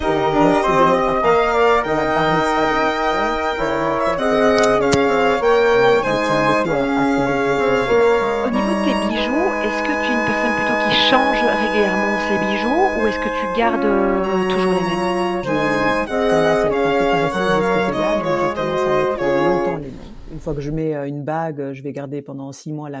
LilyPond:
<<
  \new Staff \with { instrumentName = "violin" } { \time 4/4 \tempo 4 = 97 dis''2 f''4 g''4~ | g''2~ g''8 e''16 fis''4 f''16~ | f''8. g''4 gis''4 f''4~ f''16~ | f''4.~ f''16 ais''4 gis''4~ gis''16~ |
gis''1~ | gis''2. ais''4~ | ais''4 gis''4 fis''4 f''4 | fis''8 f''8 dis''8 cis''8 dis''4 cis''4 | }
  \new Staff \with { instrumentName = "flute" } { \time 4/4 ais'4 c''8 dis''4 d''8 dis''4~ | dis''4.~ dis''16 cis''4 dis''4 cis''16~ | cis''4.~ cis''16 c''4 gis'4 cis''16~ | cis''2~ cis''8. b'4~ b'16~ |
b'1~ | b'4 c''4 cis''2~ | cis''4 c''4 dis''4 cis''4~ | cis''2 c''4 gis'4 | }
  \new Staff \with { instrumentName = "horn" } { \time 4/4 g'2 ais'2~ | ais'2~ ais'8. gis'4~ gis'16~ | gis'8. ais'4 dis'4 cis'4 gis'16~ | gis'8. ais'4 dis'2~ dis'16~ |
dis'1~ | dis'2 f'4 fis'4 | f'4 dis'4 gis'2 | ais'4 dis'8 f'8 fis'4 f'4 | }
  \new Staff \with { instrumentName = "bassoon" } { \time 4/4 dis'8 d'8 c'4 ais4 dis'4~ | dis'4.~ dis'16 e'4 c'4 cis'16~ | cis'16 c'8 ais4 gis4 cis'4~ cis'16~ | cis'16 c'8 ais8 gis8 g4 gis4~ gis16~ |
gis1~ | gis2 cis'4 fis4~ | fis4 gis4 c'4 cis'4 | fis4 gis2 cis4 | }
>>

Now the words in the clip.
qu'elle avait reçue de mon papa pour la bar mitzvah de mon frère, qu'elle m'a offert pour euh, mon mariage. Euh, je tiens beaucoup à, à ces boucles d'oreilles là. Quoi. Au niveau de tes bijoux, est-ce que tu es une personne plutôt qui change régulièrement ses bijoux ou est-ce que tu gardes toujours les mêmes? J'ai tendance à être un peu paresseuse de ce côté-là, donc j'ai tendance à mettre longtemps les mêmes. Une fois que je mets euh, une bague, je vais garder pendant six mois la